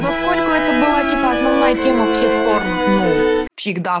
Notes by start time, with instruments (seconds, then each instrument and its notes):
0.00 viola B4, violin E5 G#5
0.06 cello E4
0.47 cello D#4
0.88 cello C#4, viola E4
1.31 cello B3, violin D5
1.75 cello A3, violin C5 F#5
2.60 cello B3, viola D#4, violin B4
3.03 violin A4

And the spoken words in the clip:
поскольку это была, типа, основная тема всех ссор, ну, всегда